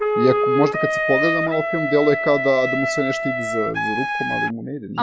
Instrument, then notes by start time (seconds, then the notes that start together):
trumpet
0.00 G#4
0.73 D#5
1.50 E5
3.74 G#5